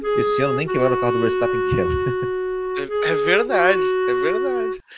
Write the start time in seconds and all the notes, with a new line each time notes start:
0.00 G#4
0.65 F#4
2.87 G#4
3.48 F#4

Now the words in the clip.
Esse ano nem quebraram o carro do Verstappen quebra. É, é verdade, é verdade.